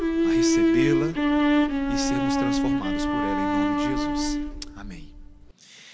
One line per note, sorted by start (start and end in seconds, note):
0.00 1.12 E4
1.15 1.69 D4
1.69 2.81 C#4
2.82 4.51 D4